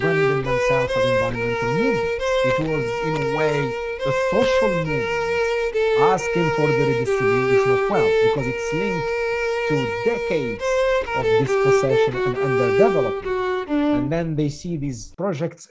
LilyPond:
\new Staff \with { instrumentName = "violin" } { \time 4/4 \tempo 4 = 136 g'4 b'4 c''4 ais'4~ | ais'4 c''4 ais'2~ | ais'4 c''2 ais'4~ | ais'4 a'4 ais'2 |
g'2 a'4 ais'4~ | ais'1 | c''4 ais'8 a'8 g'4 a'8 fis'8 | g'2 fis'4 d'4 | }